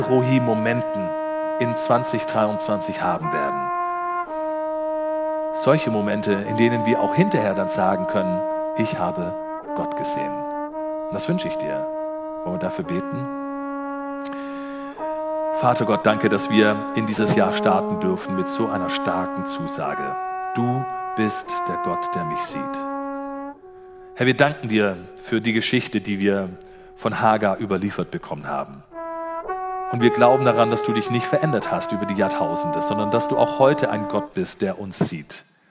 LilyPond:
\new Staff \with { instrumentName = "trombone" } { \time 4/4 \tempo 4 = 56 dis'2. f'4 | dis'2 d'4 dis'4~ | dis'4 d'4 dis'2 | cis'2 dis'4 cis'4 |
gis4 cis'4. fis'4. | f'4 cis'4 fis'2~ | fis'2. e'8 fis'8 | gis'4 fis'8 e'8 d'2 | }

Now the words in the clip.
Rohi-Momenten in 2023 haben werden. Solche Momente, in denen wir auch hinterher dann sagen können, ich habe Gott gesehen. Und das wünsche ich dir. Wollen wir dafür beten? Vater Gott, danke, dass wir in dieses Jahr starten dürfen mit so einer starken Zusage. Du bist der Gott, der mich sieht. Herr, wir danken dir für die Geschichte, die wir von Hagar überliefert bekommen haben. Und wir glauben daran, dass du dich nicht verändert hast über die Jahrtausende, sondern dass du auch heute ein Gott bist, der uns sieht.